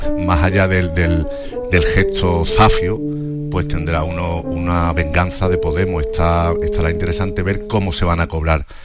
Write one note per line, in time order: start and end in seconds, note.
0.02 0.49 D4
0.49 0.99 C#4
1.01 1.21 D4
1.21 1.46 C#4
1.52 1.72 B3
1.72 1.96 A3
1.98 2.47 G3
2.47 2.94 A3
2.94 3.93 D3
3.93 4.43 C#4
4.43 4.91 C4
4.91 5.41 C#4
5.42 6.38 A3
6.38 8.34 G#3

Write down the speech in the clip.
más allá del, del gesto zafio, pues tendrá uno una venganza de Podemos. Está, estará interesante ver cómo se van a cobrar